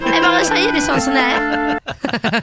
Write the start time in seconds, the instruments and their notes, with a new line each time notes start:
0.00 bassoon E3, clarinet E4, oboe C5, flute G5
0.45 clarinet D4, oboe B4
0.91 bassoon A3, clarinet C4, oboe A4, flute F5
1.34 clarinet D4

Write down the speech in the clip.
Jeg bare sier det sånn som det er.